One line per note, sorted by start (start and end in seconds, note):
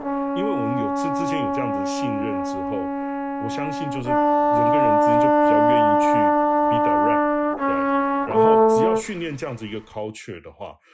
0.00 4.05 C#4
4.05 7.57 D4
7.57 8.28 C#4
8.32 9.03 A3